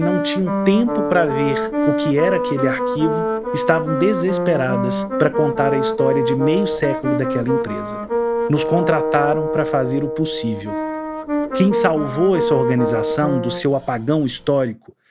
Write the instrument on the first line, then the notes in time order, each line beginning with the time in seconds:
bassoon
0.00 D4
0.45 G3
0.85 D3
1.26 A3
1.71 D4
2.16 B3
2.55 C4
2.76 B3
2.98 A3
3.42 B3
3.85 C4
4.25 F3
4.66 G3
5.09 C4
5.32 A#3
5.53 A3
5.96 A#3
6.37 D#3
6.81 D#4
7.03 D4
7.21 C4
7.47 A#3
7.65 G#3
8.08 A#3
8.53 D#3
10.64 D#4
11.26 D4
11.50 C4
11.69 A#3
11.95 G#3
12.32 A#3
12.76 D#3
13.20 F3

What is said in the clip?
não tinham tempo para ver o que era aquele arquivo estavam desesperadas para contar a história de meio século daquela empresa. Nos contrataram para fazer o possível. Quem salvou essa organização do seu apagão histórico